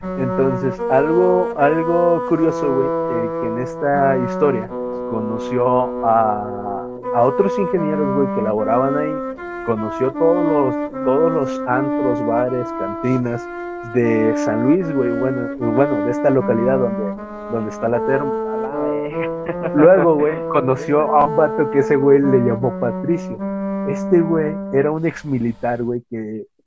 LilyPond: \new Staff \with { instrumentName = "bassoon" } { \time 4/4 \tempo 4 = 77 fis4 ais4 b4 e4~ | e4 fis4 b,2~ | b,4 b4 g4 c'4 | f'8 e'8 d'4 c'4 d'4 |
e'4 f'4 d'4 cis'4 | d'4 g4 gis4 a4 | d8 e8 f4 e4 a4~ | a8 g8 fis4 g2 | }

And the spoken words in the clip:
Entonces, algo, algo curioso, güey, eh, que en esta historia conoció a, a otros ingenieros, güey, que laboraban ahí, conoció todos los, ajá, todos los antros, bares, cantinas de San Luis, güey, bueno, bueno, de esta localidad donde, donde está la termo. Luego, güey, conoció a un vato que ese güey le llamó Patricio. Este güey era un ex militar, güey, que,